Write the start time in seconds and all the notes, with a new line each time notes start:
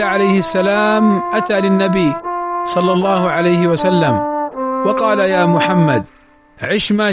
0.00 F4
0.37 E4
0.74 F4
1.50 E4
2.23 F4
3.03 E4
3.76 D4
4.53 C4
5.28 D4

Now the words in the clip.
عليه السلام أتى للنبي صلى الله عليه وسلم وقال يا محمد عش ما